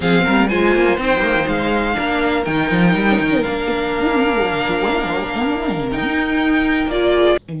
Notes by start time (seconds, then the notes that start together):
0.00 F3 C4 G#4 F5
0.24 G3 A#4
0.48 G#3 F4 C5 G#5
0.75 A#3
0.97 C4 D#4 G5
1.19 A#3
1.47 G#3 F5
1.93 A#3 D4 A#4
2.45 D#3 D#4 G5
2.70 F3
2.94 G3
3.19 D#3
3.42 A#3 D4 F5
5.91 D#4 G5
6.86 A#3 F4 D5
7.13 G#4